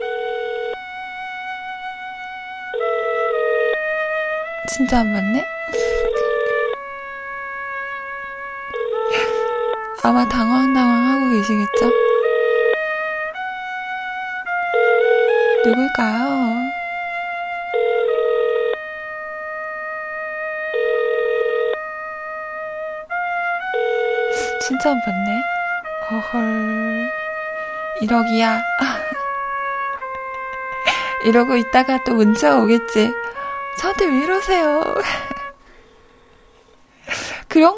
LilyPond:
\new Staff \with { instrumentName = "trumpet" } { \time 4/4 \tempo 4 = 54 fis''2~ fis''8 e''8 dis''4 | e''4. d''8 cis''2 | a'4 cis''2 dis''4 | fis''4 f''8 fis''16 gis''16 fis''8 f''4.~ |
f''16 dis''2.~ dis''8.~ | dis''8. f''8 fis''4 f''4 dis''8.~ | dis''4~ dis''16 f''8. dis''16 cis''8. c''4~ | c''4 ais'4 cis''2 | }